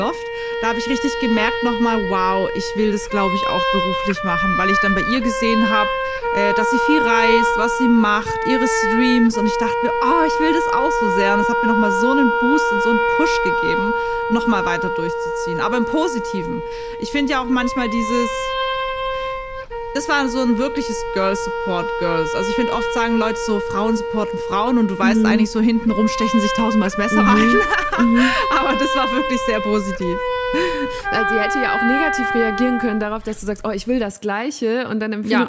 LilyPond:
\new Staff \with { instrumentName = "oboe" } { \time 4/4 \tempo 4 = 58 ais'2. c''4 | d''4 c''4 ais'2 | a'4 ais'2.~ | ais'1~ |
ais'4 c''2 ais'4~ | ais'1~ | ais'4 c''4 d''4 c''4~ | c''4 b'4 g'2 | }